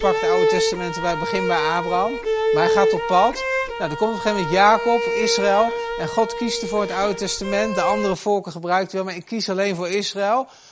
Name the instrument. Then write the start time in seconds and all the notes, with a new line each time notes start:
violin
0.00 A4
0.75 A#4
2.24 A4
2.96 A#4
3.35 C5
3.68 A#4
7.42 C5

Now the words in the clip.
Pak de Oude Testament bij, begin bij Abraham. Maar hij gaat op pad. Nou, dan komt op een gegeven moment Jacob, Israël. En God kiest ervoor het Oude Testament. De andere volken gebruikt wel, maar ik kies alleen voor Israël.